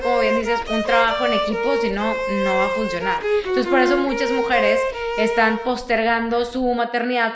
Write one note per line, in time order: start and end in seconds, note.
0.00 0.43 C5
0.43 0.65 A#4
0.66 0.86 D#5
0.86 1.07 C5
1.08 1.50 D5
1.50 1.93 A#4
1.98 2.99 C5
2.99 3.21 A#4
3.22 3.43 G#4
3.45 3.65 F#4
3.65 4.08 F4
4.09 4.51 A#4
4.51 4.92 C5
4.92 5.78 A#4